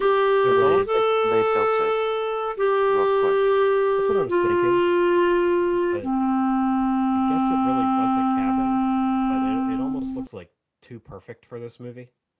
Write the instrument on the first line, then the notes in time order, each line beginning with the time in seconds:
clarinet
0.00 G4
0.85 A4
2.57 G4
4.28 F4
6.00 C4